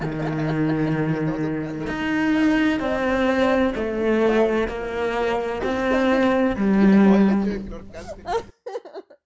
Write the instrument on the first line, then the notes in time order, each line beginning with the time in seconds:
cello
0.00 D#3
1.87 D#4
2.79 C4
3.74 A3
4.68 A#3
5.63 C4
6.56 G3